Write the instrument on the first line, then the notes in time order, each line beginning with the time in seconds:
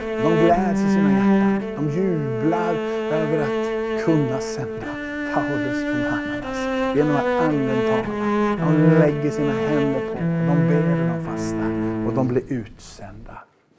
cello
0.00 A3
0.55 G3
1.60 A3
4.83 D4
6.43 C4
6.98 B3
7.50 A3
8.04 G#3
8.57 E3
9.08 A3
10.19 E3
11.25 A2